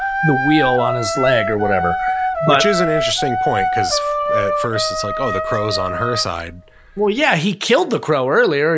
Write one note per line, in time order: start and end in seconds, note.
0.00 0.78 G5
0.78 1.55 E5
1.57 2.35 F#5
2.35 3.13 E5
3.15 3.90 F#5
3.90 4.68 D5
4.71 6.27 D#5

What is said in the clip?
the wheel on his leg or whatever. But Which is an interesting point because at first it's like, oh, the crow's on her side, Well, yeah, he killed the crow earlier.